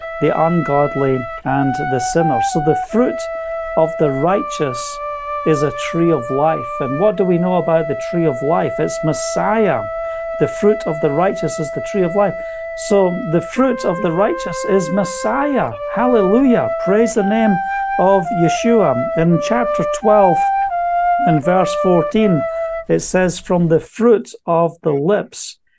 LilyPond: \new Staff \with { instrumentName = "flute" } { \time 4/4 \tempo 4 = 84 e''2 fis''4 g''8 fis''8 | e''2 d''2~ | d''2 e''2~ | e''1~ |
e''2. c''4~ | c''2 d''4 e''4 | g''4. f''8 e''4 d''4 | g''4 f''4 d''4 e''4 | }